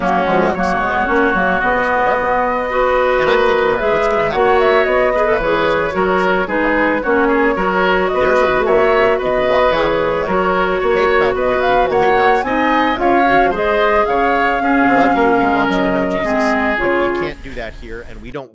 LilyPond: <<
  \new Staff \with { instrumentName = "flute" } { \time 4/4 \tempo 4 = 111 fis'4 cis''2 dis''4~ | dis''2. e''4 | fis''8 e''8 dis''4 cis''2 | b'4 cis''2 dis''4 |
e''4 dis''4 cis''2~ | cis''4 dis''8 f''8 fis''4 gis''4 | f''4 dis''4 f''2~ | f''4 dis''2 cis''4 | }
  \new Staff \with { instrumentName = "oboe" } { \time 4/4 cis'4 fis'2.~ | fis'4 b'2. | cis''4. b'4. ais'4 | gis'4 fis'8 gis'8 ais'4 b'4 |
cis''4 b'2 ais'4 | cis''4 b'4 cis''4 dis''4 | cis''4 c''4 cis''4 gis'4 | ais'2 gis'2 | }
  \new Staff \with { instrumentName = "clarinet" } { \time 4/4 ais8 gis8 ais8 b8 cis'8 ais8 b4~ | b4 fis'2 gis'4 | fis'4. gis'16 a'16 gis'4 fis'4 | dis'4 cis'4 fis'2~ |
fis'2 gis'4 fis'4~ | fis'2. dis'4 | f'8 fis'8 gis'2 cis'4~ | cis'2 c'4 f'4 | }
  \new Staff \with { instrumentName = "bassoon" } { \time 4/4 fis8 f8 fis8 gis8 ais8 fis8 b4~ | b2 ais4 gis4 | ais4 b4 e4 fis4 | gis4 ais4 fis4 b4 |
ais4 b4 e4 fis4 | ais4 b4 ais4 c'4 | cis'4 gis4 cis4 cis'8 c'8 | ais8 gis8 fis4 gis4 cis4 | }
>>